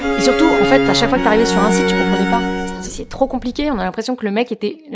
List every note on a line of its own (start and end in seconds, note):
0.00 2.83 C#4
0.00 0.57 C#4
0.00 1.14 G#4
0.00 1.13 F5
0.59 1.14 C#3
1.14 2.83 F#3
1.14 2.83 A#4
1.14 2.87 F#5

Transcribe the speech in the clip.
et surtout, en fait, à chaque fois que t'arrivais sur un site, tu comprenais pas. C'est trop compliqué. On a l'impression que le mec était,